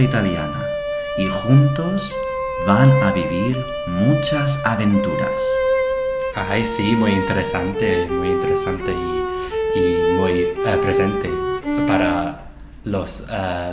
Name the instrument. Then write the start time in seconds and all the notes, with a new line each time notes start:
violin
0.00 D5
2.10 C5
3.52 D5
4.92 C5
6.33 A#4
7.73 A4
8.08 G4
8.79 F#4
9.50 A4
10.55 G4
11.26 F#4
11.63 D4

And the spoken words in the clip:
italiana, y juntos van a vivir muchas aventuras. Ay, sí, muy interesante, muy interesante y, y muy eh, presente para los, eh,